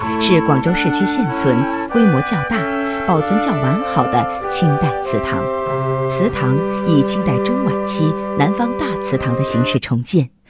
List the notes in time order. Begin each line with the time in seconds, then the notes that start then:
0.00 A3 E4 A4 C#5
0.62 D4 F#5
1.26 C#4 E4
1.59 G5
1.72 A5
1.87 B3 B4 D5 G5
2.50 C#4 A4 E5
3.18 D4 D5 F5
3.46 E5
3.79 C4 F5
4.40 B3 G4 G5
5.04 C4 C5 E5
5.67 C3
6.30 G3 B4 D5
9.14 C4 C5 D#5
9.50 D4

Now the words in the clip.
是广州市区现存规模较大、保存较完好的清代祠堂。祠堂以清代中晚期南方大祠堂的形式重建，